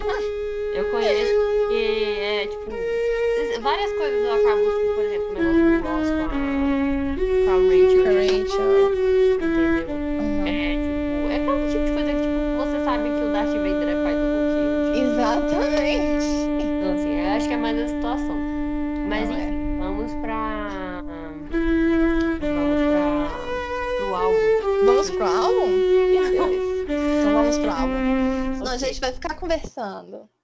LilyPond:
\new Staff \with { instrumentName = "viola" } { \time 4/4 \tempo 4 = 67 gis'2. ais'4 | gis'2 e'8 dis'8 cis'4 | fis'4. g'8 fis'8 e'8 d'4~ | d'1~ |
d'1~ | d'1 | e'4 d'4 b'4 a'8 g'8 | fis'2 d'4 c'4 | }